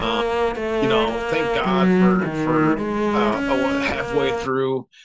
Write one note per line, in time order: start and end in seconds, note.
0.00 0.55 A#3
0.55 1.08 A3
1.08 1.64 A#3
1.64 2.20 F#3
2.24 2.77 D#3
2.77 3.33 G#3
3.33 3.88 C#4
3.91 4.46 A#3